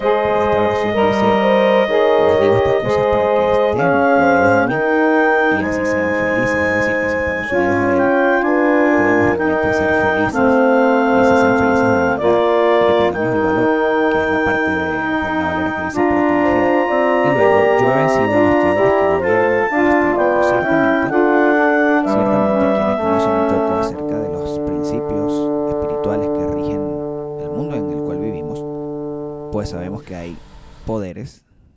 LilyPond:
<<
  \new Staff \with { instrumentName = "clarinet" } { \time 4/4 \tempo 4 = 64 dis''1 | f''4 g''4 gis''2~ | gis''8 g''8 gis''4 g''4 f''4~ | f''4 d''4 g''2~ |
g''4 ais''2.~ | ais''8 a''4 g''4 fis''4 e''8~ | e''4. fis''2~ fis''8~ | fis''1 | }
  \new Staff \with { instrumentName = "horn" } { \time 4/4 c''4 ais'8 c''8 cis''4 c''4 | cis''8 c''8 ais'4 c''2 | cis''4 b'8 ais'4. c''4~ | c''4 ais'2.~ |
ais'4. c''8 d''4 e''8 d''8~ | d''8 c''8 f''8 d''8 e''8 a'4 b'8~ | b'8 a'2.~ a'8~ | a'1 | }
  \new Staff \with { instrumentName = "saxophone" } { \time 4/4 gis'4 ais'4 gis'8 g'8 gis'4~ | gis'4 dis'2. | f'2 dis'4 c'4~ | c'4 f'4 dis'2~ |
dis'4 f'4. g'4 f'8 | g'8 a'8 f'4 e'8 f'8 d'4 | cis'16 b16 cis'4 d'2~ d'8~ | d'1 | }
  \new Staff \with { instrumentName = "bassoon" } { \time 4/4 gis4 g4 dis4 gis4 | cis'4 dis'4 gis2 | cis'4 d'4 dis'4 a4~ | a4 ais4 dis2 |
dis'4 d'4 c'8 ais8 c'8 d'8 | e'8 f'8 d'8 b8 cis'8 d'4 g8~ | g8 a4 d2~ d8~ | d1 | }
>>